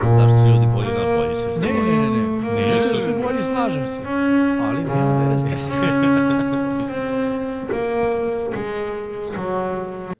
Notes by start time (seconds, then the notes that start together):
0.01 A#2
0.81 A#3
1.64 A3
2.43 A#3
3.24 C4
4.04 C#4
4.87 C#3
5.68 C#4
6.88 C4
7.72 A#3
8.54 G#3
9.35 F#3